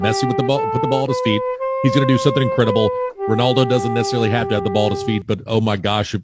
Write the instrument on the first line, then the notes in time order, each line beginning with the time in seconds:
saxophone
0.00 G4
0.52 A4
1.06 B4
1.58 C5
2.60 B4
3.14 G4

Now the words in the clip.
Messi with the ball, put the ball at his feet. He's going to do something incredible. Ronaldo doesn't necessarily have to have the ball at his feet, but oh my gosh,